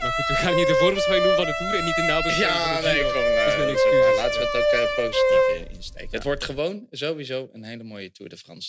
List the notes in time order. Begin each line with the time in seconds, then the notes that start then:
0.00 E5
0.46 C5
0.95 D5
1.41 E5
2.81 D5
3.73 C5
4.20 D5
5.12 C5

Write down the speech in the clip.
Maar goed, we gaan hier de voorbeschouwing doen van de Tour en niet de nabeschouwing ja, van de nee, kom, uh, is is Laten we het ook uh, positief insteken. Het wordt gewoon sowieso een hele mooie Tour de France.